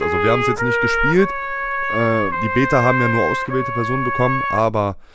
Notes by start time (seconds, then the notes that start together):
0.00 G#4
0.57 A#4
1.17 C#5
2.31 C5
3.48 C#5